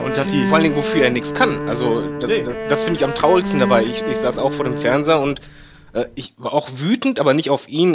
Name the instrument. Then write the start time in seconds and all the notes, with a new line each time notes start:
cello
0.00 A3
0.23 G3
0.68 A3
1.12 D3
2.52 A3
2.96 A#3
3.21 A3
3.40 G3
3.87 A3
4.33 D3